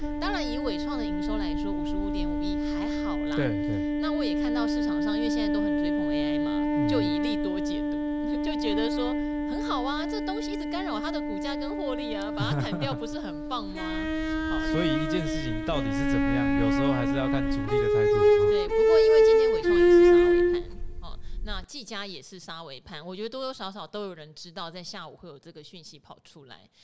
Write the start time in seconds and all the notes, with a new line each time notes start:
0.00 D4
13.74 D#4
15.72 C#4
17.67 G#4
18.69 A4
19.63 F4